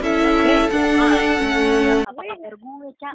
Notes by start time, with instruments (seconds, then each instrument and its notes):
0.00 cello C#4, viola E4, violin A4 E5
0.70 cello D4, viola D4, violin F#5
1.36 cello A3, viola C#4